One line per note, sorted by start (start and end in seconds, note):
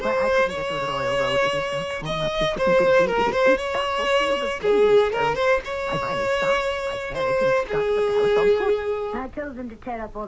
0.00 0.49 C5
0.49 2.03 C#5
2.05 2.56 D#5
2.58 3.07 C5
3.07 3.32 A#4
3.32 3.57 C5
3.57 4.60 C#5
4.62 5.12 G#4
5.12 5.35 A#4
5.35 5.61 C5
5.64 7.14 C#5
7.14 7.65 C5
7.68 9.22 G#4